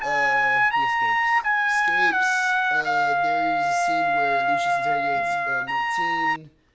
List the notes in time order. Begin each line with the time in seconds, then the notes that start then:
0.00 G#5
0.71 A#5
1.43 G#5
2.12 F#5
2.84 F5
5.67 A#5